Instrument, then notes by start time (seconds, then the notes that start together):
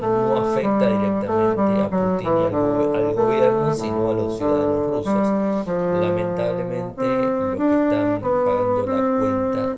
bassoon
0.00 A3
0.61 G3
1.26 A3
1.56 G3
1.91 F#3
2.22 E3
2.50 D3
3.15 A3
3.76 A2
4.38 D3
5.04 G3
5.65 F3
6.96 C4
7.57 D4
8.21 B3
8.85 C4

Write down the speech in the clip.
no afecta directamente a Putin y al gobierno, sino a los ciudadanos rusos. Lamentablemente los que están pagando la cuenta